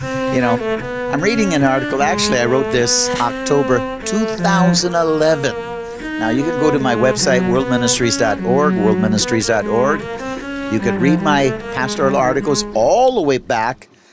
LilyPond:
\new Staff \with { instrumentName = "cello" } { \time 4/4 \tempo 4 = 150 c'4 b8 a8 b4 cis'4 | d'4 gis4 a4 b4 | c'2 a4 f4 | ais2. dis'4 |
b4 gis4 fis4 b4 | cis'4 fis2 b8 ais8 | gis4 ais8 c'8 cis'4 g8 f8 | g8 a8 ais8 gis8 g8 dis8 gis4 | }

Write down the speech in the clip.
You know, I'm reading an article. Actually, I wrote this October 2011. Now, you can go to my website, worldministries.org, worldministries.org. You could read my pastoral articles all the way back